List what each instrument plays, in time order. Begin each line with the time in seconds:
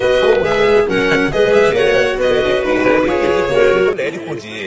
0.00 tuba B3, viola F#4, clarinet B4, violin D#5
0.24 tuba A#3
0.42 tuba G#3, viola G#4, violin E5
0.87 tuba F#3, viola C#4, clarinet A#4, violin F#5
1.31 tuba G#3, viola G#4, clarinet B4, violin D#5
1.52 violin E5
1.73 tuba A#3, viola F#4, clarinet C#5, violin F#5
2.17 tuba B3, clarinet B4, violin D#5
2.44 tuba C#4
2.63 tuba D#4, violin B4
3.07 tuba F4, viola G#4, violin C#5
3.49 tuba A#3, viola F#4, clarinet A#4
3.71 tuba F#3